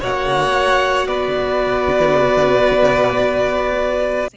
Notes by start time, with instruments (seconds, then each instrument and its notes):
0.00 cello A#3, viola F#4, violin C#5 F#5
1.07 cello B3, violin B4 D5